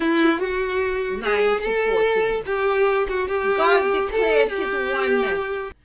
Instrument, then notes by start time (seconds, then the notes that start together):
violin
0.00 E4
0.40 F#4
1.23 G#4
1.60 A4
2.46 G4
3.08 F#4
3.28 G4
4.11 A4
4.49 G4